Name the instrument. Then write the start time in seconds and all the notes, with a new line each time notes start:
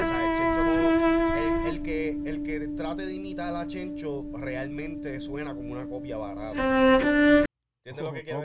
cello
0.00 E4
1.69 D4
6.58 C4
7.02 D4